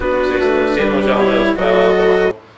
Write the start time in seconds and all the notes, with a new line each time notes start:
0.00 B3 D4 F#4 B4
0.40 A3
0.76 G3 G4
1.16 E4 C#5
1.55 F#3 F#4 A4 D#5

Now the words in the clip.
V tom 77. žalme rozpráva o tom, ako,